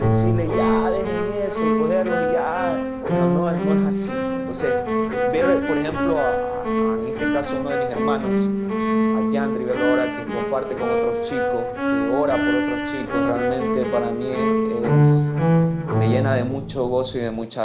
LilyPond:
\new Staff \with { instrumentName = "double bass" } { \time 4/4 \tempo 4 = 117 a,4 a4 gis4 a4 | b4 c'4 f4 g4 | c'4 b8 a8 b8 cis'8 d'8 cis'8 | b4 a4 d'8 c'8 b8 a8 |
g4 a2 d'4 | gis4 ais4 b4 cis'4 | d'4. cis'8 b8 a8 gis4 | a4 d4 e4 a,4 | }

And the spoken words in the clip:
decirle, ya dejen eso, cogerlos, ya, pero no, no es así. Entonces, ver, por ejemplo, a, en este caso uno de mis hermanos, a Yandri, verlo ahora que comparte con otros chicos, que ora por otros chicos, realmente para mí es, me llena de mucho gozo y de mucha